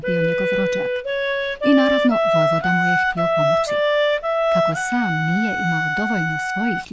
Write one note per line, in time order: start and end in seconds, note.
0.02 1.05 B4
1.05 1.57 C#5
1.60 2.09 D5
2.09 2.61 E5
2.61 3.14 F#5
3.16 3.67 E5
3.67 4.19 D5
4.22 4.74 E5
4.74 6.84 F#5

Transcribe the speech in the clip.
bio njegov rođak. I naravno vojvoda mu je htio pomoći. Kako sam nije imao dovoljno svojih